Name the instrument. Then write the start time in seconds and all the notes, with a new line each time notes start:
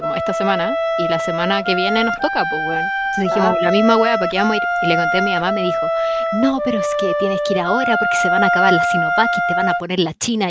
clarinet
0.00 E5
1.63 F5
2.18 G5
3.24 E5
4.34 F5
5.43 E5
6.56 D5
7.63 F5